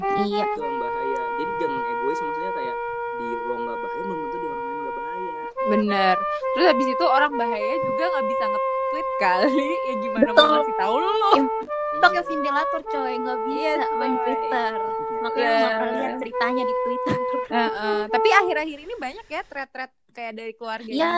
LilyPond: \new Staff \with { instrumentName = "saxophone" } { \time 4/4 \tempo 4 = 103 g'8 gis'8 ais'2.~ | ais'1~ | ais'4. c''8 d''4 c''4~ | c''8 ais'8 c''2.~ |
c''4. ais'8 a'2 | d''4 cis''4 a'2~ | a'1 | b'2 a'8 gis'8 a'4 | }